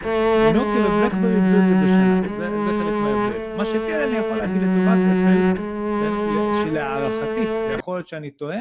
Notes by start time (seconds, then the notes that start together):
0.03 A3
0.55 G#3
1.11 F#3
2.26 G#3
3.32 A3
4.44 F#3
5.57 G#3
6.67 A3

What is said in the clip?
נוקיה ובלקברי איבדו את זה בשנה, זה, זה חלק מההבדל. מה שכן אני יכול להגיד לטובת אפל, שלהערכתי, ויכול להיות שאני טועה,